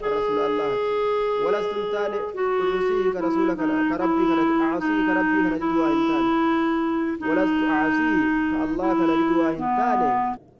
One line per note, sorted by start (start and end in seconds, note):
0.00 2.34 G#4
2.34 3.14 F#4
3.16 3.54 E4
3.54 3.94 D#4
3.97 4.77 E4
4.77 5.57 D#4
5.57 7.17 E4
7.18 8.78 D#4
8.79 9.56 E4
9.56 10.36 B3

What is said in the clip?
rasuula allahati walastun taane عصيه كرسول كان كربي كان أعصيه كربي كان ددوا هنتاني ولست أعصيه كالله كان ددوا هنتاني